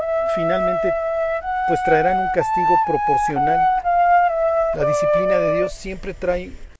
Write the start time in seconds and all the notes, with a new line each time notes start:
0.00 E5
1.40 F#5
2.38 A5
2.84 G#5
3.33 F#5
3.83 F5
4.28 E5
4.78 D5